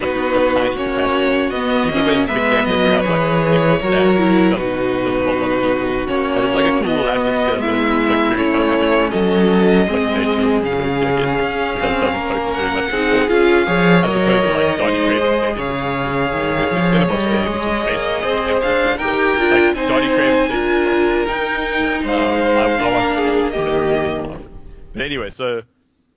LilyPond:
<<
  \new Staff \with { instrumentName = "violin" } { \time 4/4 \tempo 4 = 79 b'4 cis''4 dis''4 e''8 dis''8 | cis''2 b'2 | cis''4 dis''4 e''4 cis''4 | dis''2 f''2~ |
f''8 fis''4 f''4 dis''4.~ | dis''8 f''2 dis''4.~ | dis''8 f''8 g''4 gis''2 | g''4 f''2 dis''4 | }
  \new Staff \with { instrumentName = "violin" } { \time 4/4 fis'2. b'4~ | b'4 ais'4 fis'2~ | fis'2 e'2 | a'4 gis'2. |
ais'4 gis'4 cis''4. c''8~ | c''8 cis''2.~ cis''8 | c''4 ais'4 c''4 ais'4~ | ais'4 c''4 ais'8 gis'8 g'4 | }
  \new Staff \with { instrumentName = "viola" } { \time 4/4 dis'4 cis'4 b8 cis'8 b4 | gis'4 fis'8 e'8 dis'2 | cis'4 b2 cis'4~ | cis'4 c'4 cis'2~ |
cis'4 dis'8 f'8 gis'8 ais'4 dis'8 | gis'2~ gis'8. ais'16 gis'4~ | gis'4 g'8 f'8 dis'4 f'4 | dis'2 d'4 ais4 | }
  \new Staff \with { instrumentName = "cello" } { \time 4/4 b4 ais4 b8 ais8 gis8 fis8 | e4 fis4 b,2 | ais4 b4 gis4 a4 | fis4 gis4 cis4 cis'8 c'8 |
ais4 c'8 cis'8 f8 fis8 dis8 gis8~ | gis8 cis4 dis8 f8 g8 gis8 ais8 | c'8 d'8 dis'8 d'8 c'4 d'4 | dis'4 gis4 ais4 dis4 | }
>>